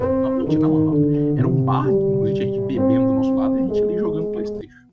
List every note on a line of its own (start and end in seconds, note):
0.00 0.45 C4
0.47 0.91 D#3
0.91 1.37 D3
1.37 1.83 C3
1.83 2.76 G3
2.77 3.68 C4
3.68 4.61 G#3